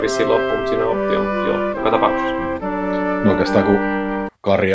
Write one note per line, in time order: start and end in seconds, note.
0.00 0.88 C3
0.00 1.30 G4
0.00 0.86 C5
0.00 0.87 E5
0.87 1.76 G3
0.87 1.75 B4
0.87 1.73 D5
1.31 1.73 F4
1.73 2.60 C3
1.73 2.59 E4
1.73 2.60 G4
1.73 2.58 C5
2.60 3.45 F#3
2.60 4.29 D4
2.60 3.43 A4
2.60 3.44 D5
3.43 4.29 G3
3.43 4.29 G4
3.43 4.29 A#4